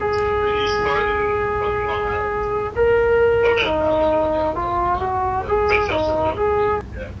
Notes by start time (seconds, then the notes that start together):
0.00 G#4
2.75 A#4
3.64 D#4
4.55 F4
5.00 F#4
5.48 G#4
5.90 D#4
6.36 G#4